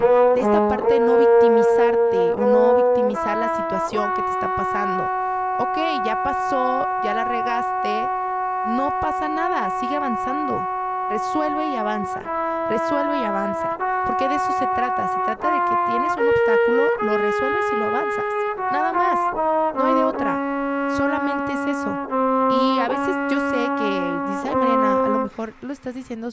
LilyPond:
\new Staff \with { instrumentName = "trombone" } { \time 4/4 \tempo 4 = 76 b8 gis8 ais2 b4 | e'4 fis'2.~ | fis'1~ | fis'2.~ fis'8 e'8~ |
e'4. fis'2 f'8~ | f'8 ais'4 gis'2 fis'8 | f'8 dis'8 c'8 cis'2~ cis'8 | c'4 cis'2 c'4 | }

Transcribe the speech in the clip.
de esta parte de no victimizarte o no victimizar la situación que te está pasando ok, ya pasó, ya la regaste, no pasa nada, sigue avanzando. Resuelve y avanza, resuelve y avanza, porque de eso se trata, se trata de que tienes un obstáculo, lo resuelves y lo avanzas, nada más, no hay de otra, solamente es eso. Y a veces yo sé que dice, ay Mariana, a lo mejor lo estás diciendo